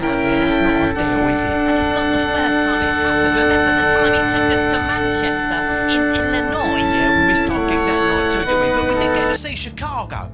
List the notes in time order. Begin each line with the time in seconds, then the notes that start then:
0.00 C#4 E4 A#4 G5
0.48 A4
0.94 D4 F#5
2.84 D3
5.65 D4
6.58 C#4 E4 A5
7.49 A3 C#5 F#5
8.44 B3 D#4 B4
8.94 A4